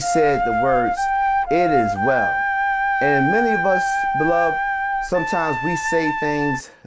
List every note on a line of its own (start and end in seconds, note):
0.00 0.95 F5
0.95 1.45 G5
1.45 1.94 F5
1.94 5.13 G5
5.13 6.60 A5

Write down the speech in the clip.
said the words, It is well. And many of us, beloved, sometimes we say things